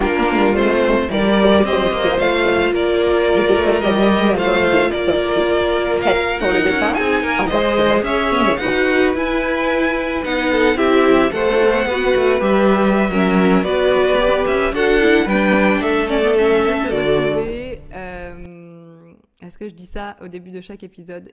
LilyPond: <<
  \new Staff \with { instrumentName = "violin" } { \time 4/4 \tempo 4 = 110 ais'4 c''4 d''4 dis''4 | f''4 d''2 dis''4 | f''4 d''2 f''8. fis''16~ | fis''8. gis''4 dis''4 e''4 fis''16~ |
fis''8. gis''2 fis''4 e''16~ | e''8. fis''2 e''4~ e''16~ | e''4 d''4. e''8 fis''4 | g''4 e''8 d''8 e''4 d''4 | }
  \new Staff \with { instrumentName = "violin" } { \time 4/4 f'2 ais'4 c''4~ | c''4 ais'2. | c''4 ais'2.~ | ais'8. gis'8 ais'8 c''4 cis''4 b'16~ |
b'2.~ b'16 a'8 g'16~ | g'8. c''4 b'2~ b'16 | ais'4 b'2 a'4 | b'4 a'2. | }
  \new Staff \with { instrumentName = "viola" } { \time 4/4 d'4 c'4 g'2 | f'2. g'4 | f'2.~ f'8. dis'16~ | dis'4.~ dis'16 gis'2 fis'16~ |
fis'8. e'2 dis'4 e'16~ | e'8. a'4 fis'4 g'4~ g'16 | cis'4 fis'4 g'4 fis'8 e'8 | d'4. cis'16 b16 cis'4 fis'4 | }
  \new Staff \with { instrumentName = "cello" } { \time 4/4 ais4 a4 g4 c'8 ais8 | a4 ais4. a8 g4 | a4 ais2~ ais8. dis'16~ | dis'16 cis'8 c'8 ais8 gis4 cis'4 dis'16~ |
dis'8. e'2 b4 c'16~ | c'8. a4 b8 a8 g4~ g16 | fis4 b4. cis'8 d'4 | g4 a2 d4 | }
>>